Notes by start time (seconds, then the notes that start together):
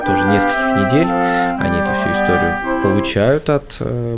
0.00 B3 D4 G4 G5
0.26 F5
0.52 C4 E5
1.01 A4 F5
1.07 F3
1.56 G3 G4 D5
1.81 B3 C5
1.96 A3
2.07 B3 D5
2.60 C3 E4 C5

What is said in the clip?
тоже нескольких недель, они эту всю историю получают от э,